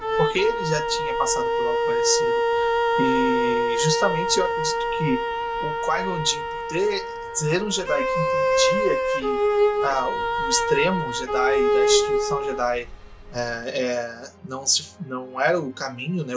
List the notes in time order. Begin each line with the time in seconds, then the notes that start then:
0.00 A4
0.36 A#4
7.85 C5
9.21 G#4
9.91 A#4
11.25 G#4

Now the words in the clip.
porque ele já tinha passado por algo parecido. E justamente eu acredito que o Qui-Gon Jinn, por ter ser um Jedi que entendia que ah, o extremo Jedi da instituição Jedi é, é, não, se, não era o caminho, né?